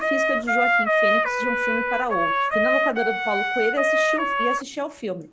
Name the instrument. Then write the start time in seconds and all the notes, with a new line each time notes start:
trumpet
0.00 D#5
0.47 F5
0.85 D#5
1.25 B4
2.09 C#5
2.50 D#5
2.95 F#5
3.76 D#5
4.18 C#5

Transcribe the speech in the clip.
física de Joaquim Fênix de um filme para outro. Fui na locadora do Paulo Coelho e assisti, o- e assisti ao filme.